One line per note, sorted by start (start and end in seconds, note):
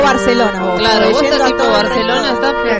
0.00 0.55 G3
0.00 0.54 G4
0.00 0.56 A#4
0.00 0.55 D5
0.55 1.13 A3
0.55 2.78 F4
0.55 1.40 C5
0.55 1.11 F5
1.12 1.68 A#3
1.12 1.66 D5
1.41 1.97 A#4
1.66 2.24 F3
1.66 2.22 C5
1.98 2.23 A4
2.23 2.78 A#3
2.23 2.78 A#4
2.23 2.78 D5